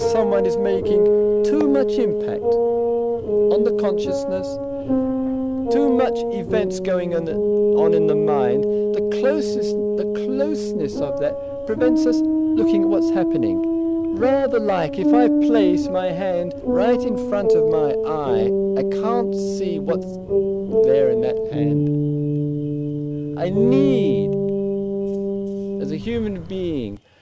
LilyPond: \new Staff \with { instrumentName = "tuba" } { \time 4/4 \tempo 4 = 74 ais4 gis2 ais4 | gis4 cis'4 c'4 ais4 | fis4 gis2.~ | gis4. cis'4 dis'4 e'8~ |
e'4. cis'4 d'4 cis'8~ | cis'8 b4 a4 g4.~ | g8 fis8 g8 a4 d4.~ | d4 g2. | }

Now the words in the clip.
someone is making too much impact on the consciousness, too much events going on, on in the mind, the closest, the closeness of that prevents us looking at what's happening. Rather like if I place my hand right in front of my eye, I can't see what's there in that hand. I need, as a human being,